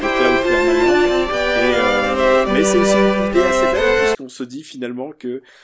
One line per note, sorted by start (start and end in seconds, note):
0.00 0.44 E4
0.00 0.42 G4
0.00 0.86 C5
0.00 0.43 G5
0.42 1.27 F4
0.42 0.66 F4
0.42 1.29 A5
0.66 0.86 E4
0.86 1.08 D4
0.86 2.14 D5
1.08 1.29 C4
1.27 2.04 B3
1.27 3.73 G4
1.27 1.71 G5
1.71 2.14 F5
2.04 2.46 C4
2.14 2.46 C5
2.14 2.45 E5
2.45 3.32 G3
2.45 3.32 B4
2.45 3.31 D5
3.32 3.75 C4
3.32 4.15 C5
3.32 3.75 E5
3.75 3.97 B3
3.75 4.15 A4
3.75 4.15 F#5
3.98 4.15 A3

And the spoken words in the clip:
de cloud permanent. Et euh, mais c'est aussi une idée assez belle puisqu'on se dit finalement que